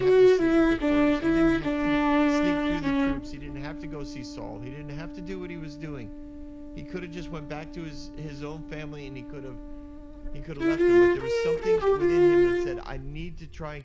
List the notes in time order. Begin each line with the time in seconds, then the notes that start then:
0.00 F#4
0.38 E4
0.81 D4
1.21 E4
1.63 D4
2.82 C#4
3.18 D4
10.60 E4
10.78 F4
11.20 A#4
11.62 A4
11.80 G4
11.99 F4